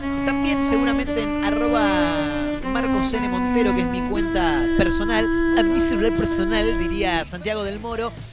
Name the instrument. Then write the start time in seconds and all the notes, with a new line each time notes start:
viola
0.00 C#4
1.06 D4
2.62 C4
3.11 B3
4.14 E4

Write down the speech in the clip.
También seguramente en arroba Marcos N. Montero, que es mi cuenta personal, a mi celular personal, diría Santiago del Moro,